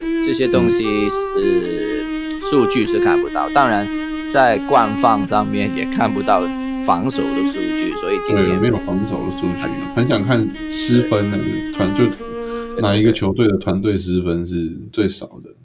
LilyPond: \new Staff \with { instrumentName = "viola" } { \time 4/4 \tempo 4 = 148 e'4 f'4 g'4. f'8 | dis'2 g'4 f'4 | dis'2. cis'4~ | cis'4 c'2.~ |
c'4. cis'4 dis'4 gis'8~ | gis'4. cis'2~ cis'8~ | cis'2 dis'2~ | dis'4 d'4 ais2 | }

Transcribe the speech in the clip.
这些东西是数据是看不到，当然在官方上面也看不到。防守的数据，所以今天没有防守的数据，很想看失分的团就哪一个球队的团队失分是最少的？